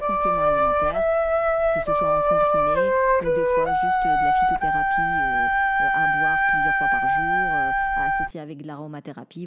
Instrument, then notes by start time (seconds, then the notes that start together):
flute
0.00 D5
0.93 E5
1.85 D5
2.75 C5
3.23 B4
3.65 F#5
4.59 G5